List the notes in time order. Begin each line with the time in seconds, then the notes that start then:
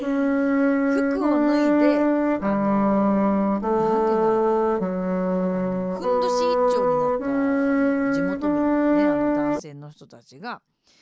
0.00 C#4
1.19 D4
2.41 G3
3.61 A3
4.79 F#3
6.01 B3
7.18 C#4
8.40 D4